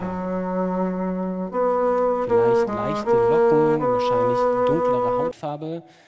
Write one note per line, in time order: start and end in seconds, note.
0.00 1.51 F#3
1.51 2.27 B3
2.28 2.66 A#3
2.66 3.04 G#3
3.04 3.78 A#3
3.78 5.30 B3